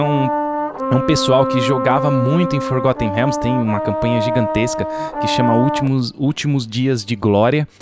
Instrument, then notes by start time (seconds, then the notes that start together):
trombone
0.00 D4
0.76 C4
2.95 D4
3.65 D#4
5.13 D4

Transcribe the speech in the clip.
um é um pessoal que jogava muito em Forgotten Realms, tem uma campanha gigantesca que chama Últimos, Últimos Dias de Glória.